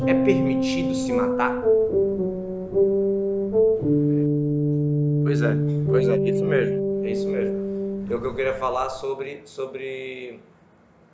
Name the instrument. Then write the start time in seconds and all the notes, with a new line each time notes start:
tuba
0.00 C4
1.08 B3
1.62 A3
1.91 G3
2.16 F#3
2.72 G3
3.52 A3
3.81 D3
5.86 G3